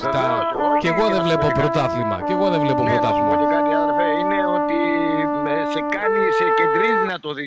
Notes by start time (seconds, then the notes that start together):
0.00 E4
0.57 D4
0.83 E4
2.19 D4
6.02 A4